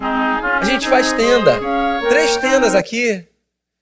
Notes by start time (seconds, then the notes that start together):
0.00 G#3 C4 D#4 G#4
0.41 C#4 F4
0.60 G4
0.80 C4 D#4 G#4 D#5
1.20 G#3 G#4 C5
1.60 C#4 C#5 F5
2.00 A#3 A#4 G5
2.42 C4 D#4 C5
2.59 A#4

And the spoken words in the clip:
A gente faz tenda. Três tendas aqui.